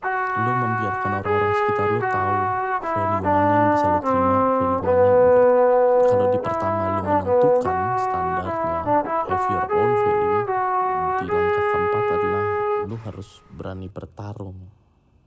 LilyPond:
\new Staff \with { instrumentName = "trombone" } { \time 4/4 \tempo 4 = 149 fis'2. gis'4~ | gis'4 fis'2 e'4 | d'2 c'2 | b1 |
e'4. d'8 b4 fis'4~ | fis'4 e'4 d'8 e'8 fis'4 | gis'2 fis'2 | gis'1 | }